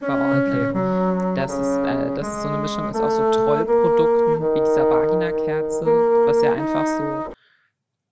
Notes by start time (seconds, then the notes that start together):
0.01 C#4
0.73 F#3
1.46 C#3
2.21 G#3
2.93 A3
3.66 A#3
4.39 D#3
5.84 A#3
6.56 D#4